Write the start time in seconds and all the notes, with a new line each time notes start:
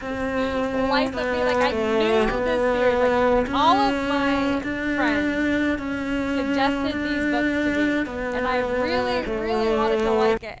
0.01 C4
1.13 B3
1.70 A3
2.30 B3
3.46 C#4
4.63 D4
5.78 C#4
6.90 D4
8.06 B3
9.25 A3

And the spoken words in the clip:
life of me, like, I knew this series. Like, all of my friends suggested these books to me. And I really, really wanted to like it.